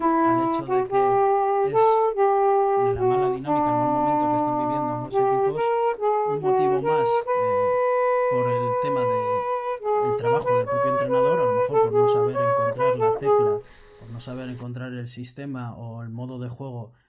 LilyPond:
\new Staff \with { instrumentName = "saxophone" } { \time 4/4 \tempo 4 = 141 e'4. fis'8 g'2 | a'4 g'2 fis'4 | d'1 | g'4 ais'4 gis'4 fis'4 |
ais'4 b'2.~ | b'2. gis'4 | ais'8 b'8 cis''4 b'4. a'8 | gis'4 cis''4 b'8 a'8 gis'4 | }